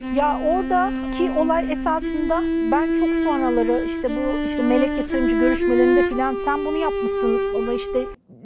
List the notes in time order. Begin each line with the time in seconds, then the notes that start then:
0.00 C4
2.02 E4
4.07 D4
5.09 E4
5.59 F4
6.10 G4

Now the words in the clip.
Ya oradaki olay esasında ben çok sonraları işte bu işte melek yatırımcı görüşmelerinde filan sen bunu yapmışsın. O da işte